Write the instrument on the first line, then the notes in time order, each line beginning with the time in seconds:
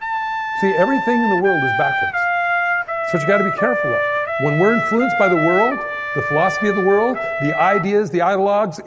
trumpet
0.00 A5
1.44 G5
2.13 F5
2.87 E5
3.56 D5
4.26 E5
4.99 F5
5.35 E5
5.71 D5
7.14 E5